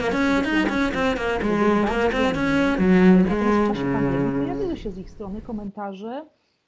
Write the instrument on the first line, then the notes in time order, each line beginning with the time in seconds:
cello
0.00 A#3
0.12 C#4
0.44 D#4
0.69 C#4
0.94 C4
1.16 A#3
1.42 G#3
1.87 A#3
2.12 C4
2.34 C#4
2.78 F#3
3.29 G#3
3.74 C#3